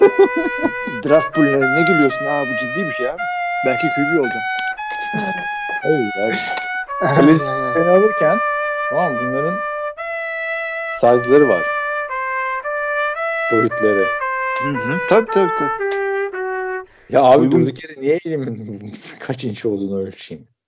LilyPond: \new Staff \with { instrumentName = "trumpet" } { \time 4/4 \tempo 4 = 114 b'2 cis''8 dis''8 f''4 | dis''2 f''2 | fis''4 gis''2 fis''4~ | fis''4 cis''4 d''2~ |
d''2. e''4~ | e''4 d''2 c''4 | d''4 e''4 d''4 c''4 | b'4 a'4 g'4 fis'4 | }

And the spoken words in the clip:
Draft pool'üne ne gülüyorsun? Aa bu ciddi bir şey abi. Belki QB olacaksın. Hayır. yani. Ben alırken tamam mı? bunların size'ları var. Boyutları. Hı hı. Tabii tabii tabii. Ya abi Uygun- durduk yere niye elimin kaç inç olduğunu ölçeyim?